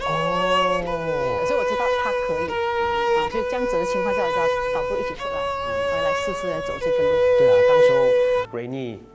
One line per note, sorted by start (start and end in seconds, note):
0.00 0.82 C#5
0.86 2.48 B4
2.48 3.30 A#4
3.30 5.15 B4
5.18 6.80 C#5
6.80 8.45 B4